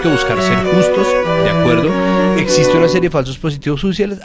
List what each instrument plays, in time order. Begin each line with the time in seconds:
0.00 cello A#3, viola F#4, violin C#5 F#5
0.35 cello F#3, violin E5
0.63 cello B3, violin B4 D5
0.95 violin C#5
1.23 cello E3, viola G4, violin D5
1.57 viola E4
1.86 cello F#3, viola C#4, violin A#4 C#5
2.17 viola D4
2.33 viola E4
2.43 viola D4, violin F#4 B4
2.49 cello B2